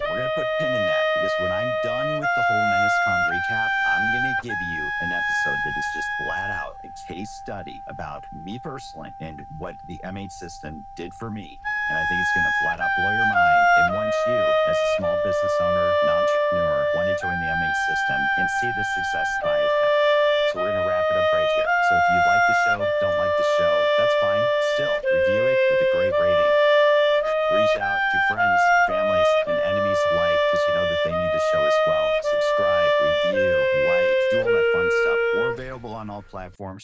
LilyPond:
\new Staff \with { instrumentName = "clarinet" } { \time 4/4 \tempo 4 = 54 dis''2 f''4 g''4 | gis''2 g''2~ | g''2~ g''8 gis''4 g''8 | f''8 dis''4 d''2 g''8~ |
g''4. d''4 dis''4 f''8~ | f''8 d''2 c''4 d''8~ | d''8 dis''8 g''8 f''8 dis''8 d''4. | dis''4 d''4 c''4 ais'4 | }